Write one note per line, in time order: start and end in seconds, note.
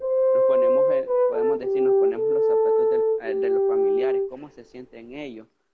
0.00 1.06 C5
1.06 1.32 B4
1.32 1.59 A4
1.62 2.14 G4
2.14 3.22 A4
3.24 4.32 G4